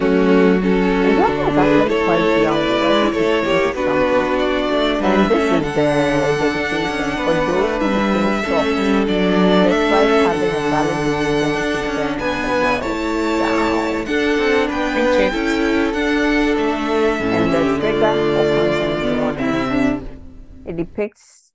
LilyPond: <<
  \new Staff \with { instrumentName = "violin" } { \time 4/4 \tempo 4 = 96 fis'4 a'4. b'8 cis''4 | d''4 cis''4 b'4 d''4 | e''4 fis''2.~ | fis''8 e''2 d''4 e''8~ |
e''8 fis''2. gis''8~ | gis''8 a''2 fis''4 g''8~ | g''4. fis''4 e''4.~ | e''8 d''2~ d''8 e''4 | }
  \new Staff \with { instrumentName = "violin" } { \time 4/4 cis'4 fis'4. gis'8 a'4 | b'4 a'8 g'8 fis'2 | b'8 a'2. b'8~ | b'4. a'2~ a'8~ |
a'2.~ a'8 b'8~ | b'8 cis''2 a'4 b'8~ | b'8 a'2.~ a'8 | g'8 f'2~ f'8 e'8 d'8 | }
  \new Staff \with { instrumentName = "viola" } { \time 4/4 a4 cis'4 d'4 e'4~ | e'2 d'2~ | d'8 cis'8 d'2.~ | d'4. cis'4 d'4. |
cis'8 d'2.~ d'8~ | d'8 e'2 d'4.~ | d'8 e'4 d'2 cis'8~ | cis'8 a2 b8 c'4 | }
  \new Staff \with { instrumentName = "cello" } { \time 4/4 fis2 d4 a4~ | a8 gis8 a8 ais8 b4. a8 | g8 a8 d4. d'8 cis'8 b8 | a8 g4 a8 g8 fis4 a8~ |
a8 d2 d'8 cis'8 b8~ | b8 a2 d'8 c'8 b8~ | b8 cis'4 d'4 a4 a,8 | d2. c4 | }
>>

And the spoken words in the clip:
me see. And the author is actually quite young. oh, I think she's 20 something. And this is the dedication for those who became soft despite having a valid reason to burn the world down. Preach it. And the trigger or content warning. It depicts